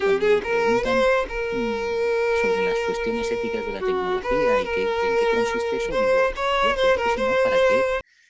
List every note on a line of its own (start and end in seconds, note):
0.00 0.20 G4
0.20 0.41 G#4
0.43 0.83 A#4
0.83 1.26 C5
1.28 3.79 A#4
3.79 4.21 F#4
4.23 4.64 B4
4.64 5.90 A#4
5.90 6.33 C5
6.36 6.76 C#5
6.76 6.97 C5
6.97 7.17 A#4
7.17 8.01 C5